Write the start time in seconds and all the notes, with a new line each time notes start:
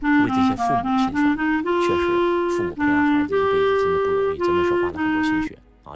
0.01 D4
0.27 C4
0.57 A#3
0.83 C4
1.12 D4
1.35 D#4
1.63 F4
2.76 D4
3.28 G4
4.36 F4
4.93 D#4